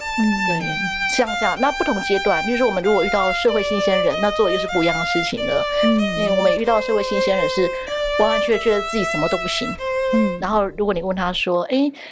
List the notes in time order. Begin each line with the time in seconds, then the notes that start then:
0.00 A5
0.60 G5
1.26 F5
1.56 G5
2.84 F5
3.47 D5
4.10 D#5
4.68 F5
5.37 D5
5.99 D#5
6.28 D5
6.65 C5
7.86 D5
8.51 E5
9.78 C5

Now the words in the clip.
嗯，对。像这样，那不同阶段，例如说我们如果遇到社会新鲜人，那做的又是不一样的事情了。嗯，因为我们遇到社会新鲜人是完完全全觉得自己什么都不行。嗯，然后如果你问他说：“哎，